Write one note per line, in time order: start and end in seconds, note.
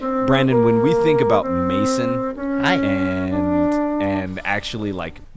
0.00 0.47 C4
0.49 1.41 A#3
1.41 2.34 C4
2.35 3.29 C#4
3.29 4.23 D4